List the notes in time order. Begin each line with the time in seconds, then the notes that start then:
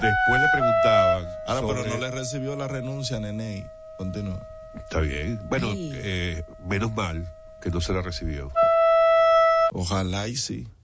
0.00 F#5
0.59 E5
1.16 D#5
8.54 E5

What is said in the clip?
Después le preguntaban. Ahora, sobre... pero no le recibió la renuncia a Nene. Continúa. Está bien. Bueno, eh, menos mal que no se la recibió. Ojalá y sí.